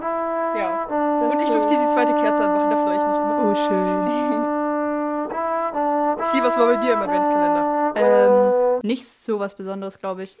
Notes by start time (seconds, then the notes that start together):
0.00 E4
0.88 D4
5.31 E4
5.73 D4
6.18 E4
7.05 D4
7.98 B3